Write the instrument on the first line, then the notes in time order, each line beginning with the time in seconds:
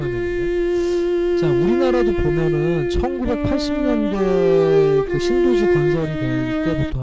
viola
0.00 F4
3.24 D4
4.14 G4
5.07 F4
6.00 D#4